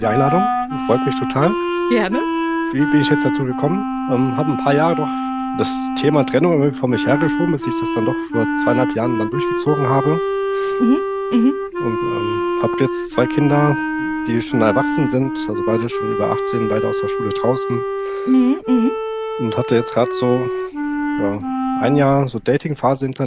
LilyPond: \new Staff \with { instrumentName = "clarinet" } { \time 4/4 \tempo 4 = 87 b4 c'4 f'4 e'4 | d'4 c'2.~ | c'2 d'4 e'4 | d'4 e'8 f'8 g'2~ |
g'4 f'2 dis'4~ | dis'4 d'4 dis'8 f'8 g'4~ | g'2. a'4~ | a'4 fis'4 d'4 c'4 | }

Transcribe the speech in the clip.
die Einladung. Freut mich total. Gerne. Wie bin ich jetzt dazu gekommen? Ähm, habe ein paar Jahre doch das Thema Trennung irgendwie vor mich hergeschoben, bis ich das dann doch vor zweieinhalb Jahren dann durchgezogen habe. Mhm. Mhm. Und ähm, habe jetzt zwei Kinder, die schon erwachsen sind, also beide schon über 18, beide aus der Schule draußen. Mhm. Mhm. Und hatte jetzt gerade so ja, ein Jahr so Dating-Phase hinter